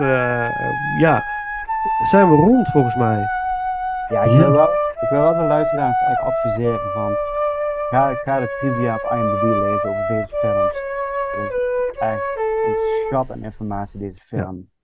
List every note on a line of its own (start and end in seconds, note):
0.00 1.64 G#5
1.67 2.49 A5
2.51 4.09 F#5
4.09 4.92 D5
4.95 5.77 E5
5.77 6.16 F#5
6.16 6.58 E5
6.62 8.25 D5
8.25 9.04 C#5
9.04 9.84 D5
9.84 10.25 E5
10.32 10.73 D5
10.73 11.50 C#5
11.50 11.91 B4
11.96 12.36 C#5
12.36 13.18 A4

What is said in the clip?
eh, ja, zijn we rond volgens mij. Ja, ik wil wel, ik wil wel de luisteraars echt adviseren van, ga, ga de trivia op IMDb lezen over deze films. Het is echt een schat aan informatie, deze film.